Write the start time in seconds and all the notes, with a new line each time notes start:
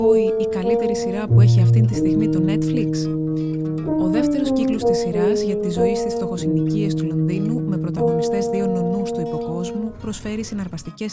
0.00 A3
0.63 A#3
1.29 A#2
1.92 D#3
3.87 D#4
4.14 D4
4.44 C4
4.81 A#3
5.11 G#3
5.76 A#3
6.37 D#3
7.97 A#3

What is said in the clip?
Boy η καλύτερη σειρά που έχει αυτή τη στιγμή το Netflix? Ο δεύτερος κύκλος της σειράς για τη ζωή στις φτωχοσυνοικίε του Λονδίνου με πρωταγωνιστές δύο νονούς του υποκόσμου προσφέρει συναρπαστικές